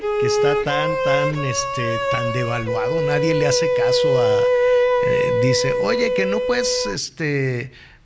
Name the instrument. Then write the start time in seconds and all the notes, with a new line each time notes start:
violin
0.00 G#4
0.67 C5
1.34 C#5
2.66 B4